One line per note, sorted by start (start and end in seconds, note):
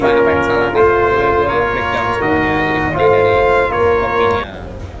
0.00 0.73 A#3
0.00 0.74 C#4
0.00 1.46 F4
0.00 0.76 A#4
0.73 1.47 A3
0.73 2.20 F4
0.73 1.48 C5
1.46 2.20 A#3
1.46 2.94 A#4
1.46 2.21 C#5
2.20 2.94 D#3
2.20 2.92 F#4
2.20 2.95 D#5
2.92 3.68 A3
2.92 4.41 F4
2.92 3.69 C5
2.92 3.71 F5
3.68 4.42 A#3
3.68 4.43 A#4
3.68 4.44 C#5